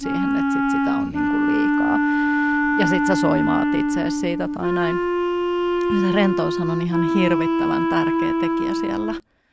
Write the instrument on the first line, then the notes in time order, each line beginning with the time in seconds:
clarinet
0.00 C#4
1.12 D4
4.59 F4
6.89 E4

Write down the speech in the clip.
siihen, että sit sitä on niin kuin liikaa. Ja sit sä soimaat itseäsi siitä tai näin. Se rentoushan on ihan hirvittävän tärkeä tekijä siellä.